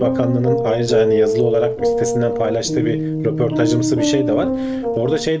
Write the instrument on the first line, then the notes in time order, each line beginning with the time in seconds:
tuba
0.00 C4
0.43 A#3
0.88 A3
1.79 A#3
2.65 D#3
3.51 D#4
3.96 D4
4.41 C4
4.82 A#3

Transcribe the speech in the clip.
Bakanlığı'nın ayrıca hani yazılı olarak sitesinden paylaştığı bir röportajımsı bir şey de var. Orada şey